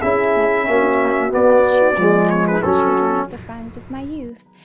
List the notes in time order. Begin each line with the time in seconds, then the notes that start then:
0.00 C#4 E4 G#4 E5
0.67 A#3 C#4 F#4
1.29 B3 D5
1.97 F3 G#3 G#4
2.29 C#5
2.47 B4
2.62 F#3 C#4 F#4 A4